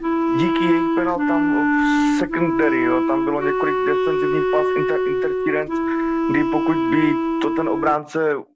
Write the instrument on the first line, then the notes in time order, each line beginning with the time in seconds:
clarinet
0.00 E4
1.15 D4
2.28 E4
3.37 F#4
5.67 E4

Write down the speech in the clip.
díky jejich penaltám v secondary. Jo. Tam bylo několik defenzivních pas inter, interference, kdy pokud by to ten obránce